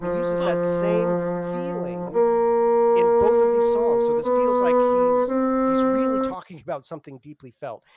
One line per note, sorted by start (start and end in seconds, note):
0.00 2.11 F3
2.12 4.22 A#3
4.22 5.26 B3
5.26 6.32 C4